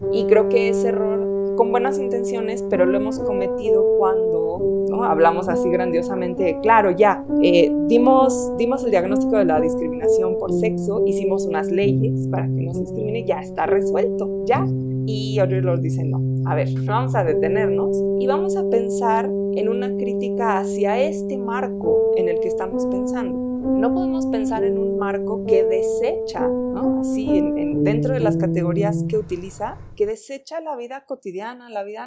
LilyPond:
\new Staff \with { instrumentName = "tuba" } { \time 4/4 \tempo 4 = 66 g2. c'8 b8 | a4 g4 b4 cis'4 | d'4 b4 c'8 b8 a8 f8 | g4 c4 fis4 g4 |
c2. g4~ | g1 | a4 b4 c'4 g4 | a4 b8 c'8 d'8 d8 e4 | }